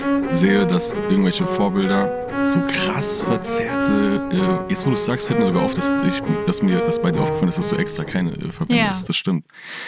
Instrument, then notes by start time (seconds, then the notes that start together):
double bass
0.00 C#4
0.25 C4
0.44 A#3
0.93 G#3
1.39 F#3
1.82 B3
2.31 C#4
2.75 F#3
2.98 G#3
3.23 F#3
3.44 A#3
3.67 C#4
4.37 F#3
4.81 G#3
5.29 A#3
5.53 C4
5.77 C#4
6.25 G#3
6.69 A#3
7.15 D#3
7.59 G#3